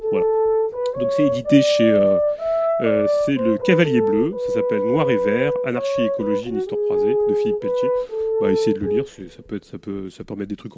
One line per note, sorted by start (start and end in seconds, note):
0.00 0.71 A4
0.72 0.93 B4
0.93 1.40 C#5
1.44 2.38 D5
2.38 2.84 E5
2.84 3.32 D5
3.35 3.59 C5
3.59 3.82 B4
3.82 4.30 A4
4.31 5.73 B4
5.73 6.19 C#5
6.19 6.42 B4
6.45 6.66 F#4
6.66 7.60 G#4
7.60 8.08 B4
8.09 8.80 A4
8.82 9.06 G#4